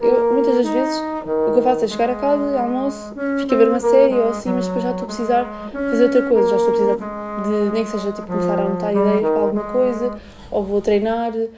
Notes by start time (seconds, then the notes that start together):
0.00 A#3
0.62 D#4
1.24 D#3
1.88 G#3
3.15 C#4
3.48 C4
3.82 A#3
4.09 G#3
4.45 F#3
5.06 G#3
5.72 C#4
6.34 A#3
7.00 G#3
8.27 F3
8.93 G3
9.20 D#3
9.55 G#3